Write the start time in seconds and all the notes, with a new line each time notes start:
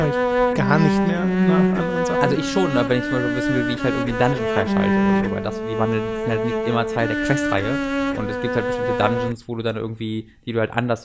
0.00 B3
0.56 G3
1.17 F#3
1.77 B3
2.34 C#4
2.90 D4
3.77 C#4
4.09 B3
4.36 A3
4.66 G3
5.25 A3
6.99 D4
7.60 C#4
8.15 B3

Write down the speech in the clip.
habe, ich gar nicht mehr nach anderen Sachen. Also ich schon, ne, wenn ich Beispiel wissen will, wie ich halt irgendwie einen Dungeon freischalte oder so, weil das, die, waren, halt- die sind halt nicht immer Teil der Questreihe und es gibt halt bestimmte Dungeons, wo du dann irgendwie, die du halt anders